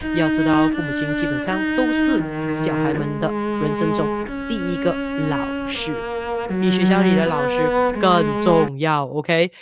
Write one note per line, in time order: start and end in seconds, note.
0.01 0.72 D#4
0.72 1.46 D4
1.48 2.19 D#4
2.19 2.93 D#3
2.97 4.26 G#3
4.27 5.74 C#4
5.74 6.48 A#3
6.48 7.23 F#3
7.24 7.94 B3
7.94 8.68 G#3